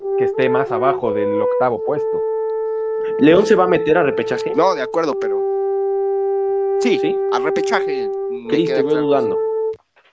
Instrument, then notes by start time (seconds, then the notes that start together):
horn
0.00 G4
0.33 A4
0.66 F#4
1.02 B4
1.70 A4
5.05 G4
8.45 A4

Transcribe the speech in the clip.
que esté más abajo del octavo puesto. ¿León se va a meter a repechaje? No, de acuerdo, pero. Sí, ¿Sí? al repechaje. Cris, te veo claro dudando.